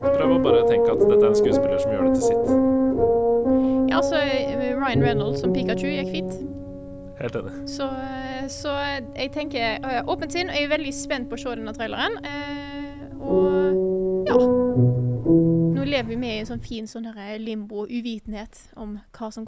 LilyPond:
\new Staff \with { instrumentName = "tuba" } { \time 4/4 \tempo 4 = 122 cis'8 c'8 ais4 gis4 cis'4 | c'8 ais8 c'4 ais4 c'4 | cis'2 cis4 fis4~ | fis4 cis'2.~ |
cis'1~ | cis'1~ | cis'2. fis4~ | fis4 b4 b,4 e4 | }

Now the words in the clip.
Prøv å bare tenke at dette er en skuespiller som gjør det til sitt. Ja, altså eh, Ryan Reynolds som Pikachu gikk fint. Helt enig. Så, eh, så jeg tenker eh, åpent sinn, og jeg er veldig spent på å se denne traileren. Eh, og ja. Nå lever vi med i en sånn fin sånn der limbo, uvitenhet om hva som